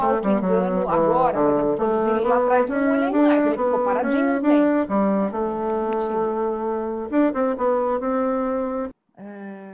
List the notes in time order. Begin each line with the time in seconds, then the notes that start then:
0.00 A3
0.22 G3
0.41 F#3
0.87 E3
1.33 D3
1.77 A3
2.22 B3
2.68 C#4
3.11 D4
3.56 B3
4.01 C#4
4.41 D4
4.88 G3
5.31 A3
7.10 D4
7.33 C4
7.57 B3
7.99 C4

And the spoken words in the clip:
auto-engano agora, mas eu produzi lá atrás e não olhei mais. Ele ficou paradinho no tempo, né? Nesse sentido.